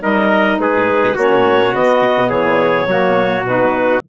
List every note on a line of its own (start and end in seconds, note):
0.00 0.58 G3
0.00 1.14 D#4
0.00 0.58 A#4
0.00 0.59 D#5
0.58 1.15 G#3
0.58 1.14 G#4
0.58 1.17 B4
1.14 1.73 A#3
1.14 1.73 C#4
1.14 2.28 F#4
1.14 1.75 C#5
1.73 2.30 B3
1.73 2.87 B3
1.73 2.30 D#5
2.29 2.86 E3
2.29 2.86 G#4
2.29 3.44 C#5
2.86 3.43 F#3
2.86 3.44 A#3
2.86 4.00 F#4
3.44 4.00 B2
3.44 4.00 D#4
3.44 4.00 B4